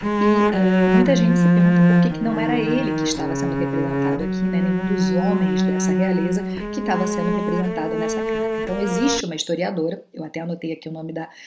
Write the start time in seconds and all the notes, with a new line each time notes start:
0.01 G#3
0.53 F#3
1.06 F3
2.10 D#3
3.15 C#3
4.19 F#3
6.59 G#3
7.64 A3
8.67 A#3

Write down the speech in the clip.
e uh, muita gente se pergunta por que, que não era ele que estava sendo representado aqui, né? nenhum dos homens dessa realeza que estava sendo representada nessa carta. Então, existe uma historiadora, eu até anotei aqui o nome da,